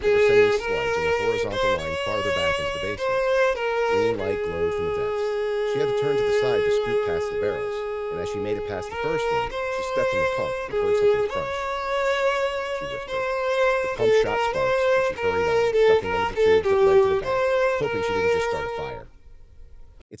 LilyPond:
\new Staff \with { instrumentName = "violin" } { \time 4/4 \tempo 4 = 101 gis'4 ais'4. c''8 cis''4~ | cis''4 c''4 ais'4 gis'4~ | gis'1~ | gis'2. ais'4 |
c''2 gis'4 cis''4~ | cis''2 c''4. a'8 | ais'8 c''4 ais'4 a'8 ais'8 a'8 | g'4 c''4 ais'2 | }